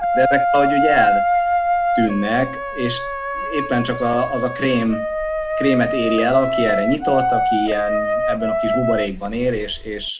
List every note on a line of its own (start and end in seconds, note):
0.00 2.08 F5
2.08 4.87 C#5
4.88 6.26 D#5
6.26 6.95 E5
6.99 7.67 F#5
7.67 8.37 D#5
8.38 9.08 E5